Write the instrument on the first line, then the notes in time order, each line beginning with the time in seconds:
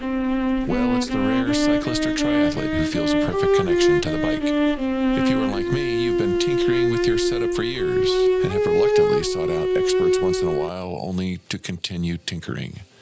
viola
0.00 C4
0.69 B3
1.09 C4
1.46 D4
1.84 D#4
2.18 D4
2.55 D#4
2.93 D4
3.31 G4
3.66 F4
4.04 D#4
4.40 D4
4.77 C4
5.52 F4
7.75 F#4
8.49 G#4
9.20 F#4